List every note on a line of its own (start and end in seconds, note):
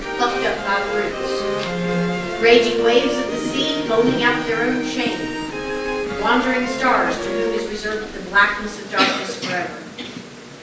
0.00 0.26 D#4
0.00 0.55 G4
0.00 0.27 A#4
0.00 0.56 G5
0.26 0.54 C4
0.26 0.55 D#5
0.57 0.81 G#3
0.57 1.12 G#4
0.57 2.78 C5
0.57 1.10 F5
0.81 1.09 A#3
1.10 1.38 C4
1.10 1.66 G4
1.10 1.64 D#5
1.38 1.65 G#3
1.64 2.20 F3
1.64 2.21 G#4
1.64 2.75 F5
2.22 2.75 A3
2.22 3.31 F4
2.75 3.31 A#3
2.75 5.49 A#4
2.75 3.29 D5
3.29 4.94 D#3
3.29 6.04 D#4
3.29 3.84 D#5
3.86 4.96 G5
4.94 5.49 D#4
4.94 5.51 A#5
5.49 6.06 C4
5.49 6.32 G#4
5.49 6.06 G#5
6.04 6.59 C#4
6.04 6.61 C#4
6.04 7.04 F5
6.35 6.62 A#4
6.62 7.18 A3
6.62 7.15 C4
6.62 7.16 C5
7.04 7.16 D#5
7.15 7.74 A#3
7.15 7.70 F4
7.15 7.71 A#4
7.15 7.71 C#5